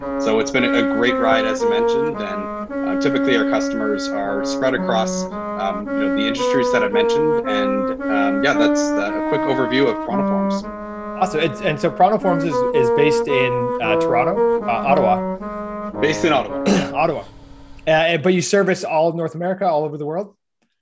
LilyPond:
\new Staff \with { instrumentName = "bassoon" } { \time 4/4 \tempo 4 = 113 cis4 cis'4 c'4 ais4 | gis4 cis'2. | cis4 fis4 gis4 cis'4 | b4 ais4 c'4 cis'4 |
d'4 dis'2 g4 | gis2. cis'8 b8 | ais4 b4 e4 ais8 gis8 | fis4 gis4 gis,4 cis4 | }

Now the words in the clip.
So it's been a great ride, as I mentioned, and um, typically our customers are spread across um, you know the industries that I mentioned, and um, yeah, that's a quick overview of Prontoforms. Awesome, it's, and so Prontoforms is is based in uh, Toronto, uh, Ottawa. Based in Ottawa. Yeah. Ottawa. Uh, but you service all of North America, all over the world?